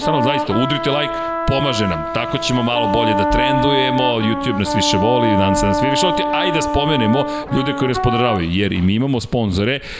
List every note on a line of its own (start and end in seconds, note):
0.00 0.47 D4
0.50 2.73 E4
2.73 4.15 D4
4.18 4.63 C#4
4.63 7.46 D4
7.47 7.93 C#4
7.93 8.41 F#4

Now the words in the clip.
stvarno, zaista, udrite like, pomaže nam. Tako ćemo malo bolje da trendujemo, YouTube nas više voli, nadam se da nas vi više volite, a i da spomenemo ljude koji nas podržavaju, jer i mi imamo sponzore,